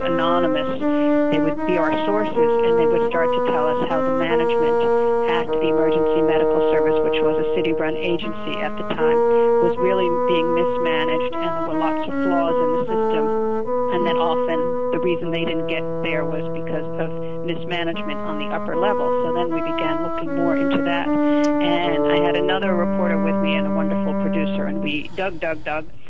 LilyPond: \new Staff \with { instrumentName = "bassoon" } { \time 4/4 \tempo 4 = 77 c'4 d'4 dis'4 ais4 | b4 c'8 ais4. dis4~ | dis2~ dis8 gis4 ais8~ | ais8 b2 e'8 dis'8 cis'8 |
b8 a4 b2 e8~ | e2. gis4 | b4 e'4 cis'4 d'4 | d4 g2. | }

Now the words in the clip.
anonymous. They would be our sources, and they would start to tell us how the management at the Emergency Medical Service, which was a city-run agency at the time, was really being mismanaged, and there were lots of flaws in the system and that often the reason they didn't get there was because of mismanagement on the upper level. So then we began looking more into that. And I had another reporter with me and a wonderful producer, and we dug, dug, dug,